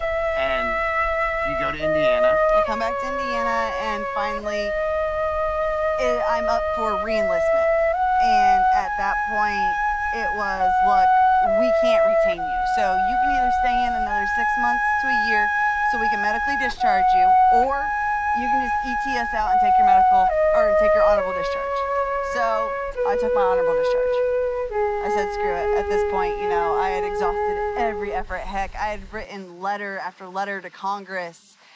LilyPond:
\new Staff \with { instrumentName = "flute" } { \time 4/4 \tempo 4 = 68 e''2 dis''4 cis''4~ | cis''4 dis''2. | e''4 fis''4 gis''2 | fis''4 e''4 fis''2 |
gis''2. fis''4 | gis''2 fis''4 dis''4 | cis''2 b'2 | gis'1 | }